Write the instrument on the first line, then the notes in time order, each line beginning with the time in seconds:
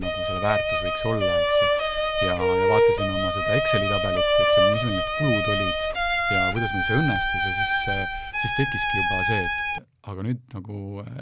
violin
0.02 D#5
1.20 D5
1.79 D#5
2.39 A#4
2.97 D#5
4.16 D5
4.74 D#5
5.95 F5
6.55 G5
8.32 G#5